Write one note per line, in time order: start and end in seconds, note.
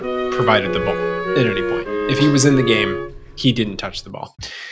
0.00 0.62 B3
0.00 0.61 F#4
0.00 0.62 D#5
0.00 0.30 D#5
0.30 1.22 B4
0.62 1.24 F3
0.62 1.24 G#4
0.62 1.84 C#5
1.24 1.85 F#3
1.24 1.53 F#4
1.24 1.85 A#4
1.53 1.84 F4
1.84 2.46 G#3
1.84 2.48 D#4
1.84 3.07 G#4
1.84 2.45 C5
2.46 3.08 C#3
2.46 3.10 F4
2.46 3.09 C#5